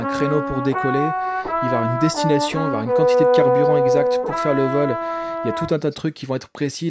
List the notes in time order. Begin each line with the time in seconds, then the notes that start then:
0.00 C#4
0.74 F#4
1.47 E4
2.15 D4
2.53 C#4
2.85 B3
4.29 E4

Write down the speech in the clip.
un créneau pour décoller, il va avoir une destination, il va avoir une quantité de carburant exacte pour faire le vol. Il y a tout un tas de trucs qui vont être précis.